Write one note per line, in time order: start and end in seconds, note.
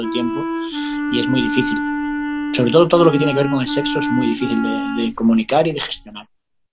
0.00 0.70 E4
0.70 2.90 D4
2.92 3.65 C#4
3.65 4.36 D4
4.36 5.10 C#4